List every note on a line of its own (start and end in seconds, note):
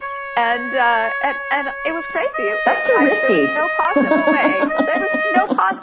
0.00 2.33 C#5
2.33 3.87 D#5
3.87 4.65 C#5
4.67 5.45 D#5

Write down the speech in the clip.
And uh, and and it was crazy. That's too risky. There was no possible way. There was no pos.